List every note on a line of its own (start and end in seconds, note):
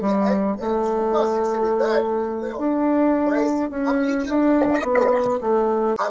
0.00 0.57 G3
0.60 2.57 A3
2.57 3.69 D4
3.69 4.26 C#4
4.28 4.82 D4
4.82 5.39 B3
5.40 5.96 A3